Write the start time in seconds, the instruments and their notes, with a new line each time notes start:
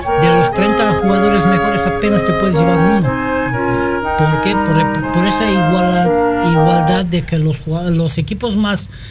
0.00 bassoon A#3, clarinet A#4, oboe C#5, flute G5
0.51 bassoon C4, clarinet G#4, oboe D#5, flute G#5
1.00 bassoon C#4, oboe C#5, flute F5
2.01 bassoon C4, flute D#5, oboe D#5
2.50 bassoon A#3, clarinet C#4, oboe C#5, flute F5
2.75 flute G5
3.02 bassoon C4, clarinet D#4, oboe C5, flute G#5
3.51 bassoon C#4, clarinet F4, oboe A#4
4.01 bassoon D#4, clarinet D#4, flute G5
4.30 flute G#5
4.50 bassoon G3, flute A#5
5.02 bassoon G#3, oboe C5, flute G#5
5.53 flute F5
6.02 bassoon A#3, clarinet D4, oboe A#4
6.52 bassoon D#3, clarinet A#3, flute G5